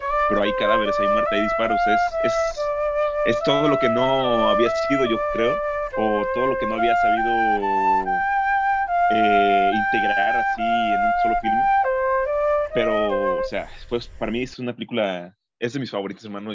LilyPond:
\new Staff \with { instrumentName = "flute" } { \time 4/4 \tempo 4 = 142 d''4 c''4 d''4 e''4 | f''4 e''4 d''2 | e''2 d''4 e''4 | d''2 c''2 |
f''4 g''4 a''4 g''4~ | g''4 f''2 g''4~ | g''4 f''2 g''4 | c''4 d''4 dis''4 c''4 | }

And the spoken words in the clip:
pero hay cadáveres, hay muerte, hay disparos, es, es, es todo lo que no había sido, yo creo, o todo lo que no había sabido eh, integrar así en un solo filme. Pero, o sea, pues para mí es una película, es de mis favoritos, hermano.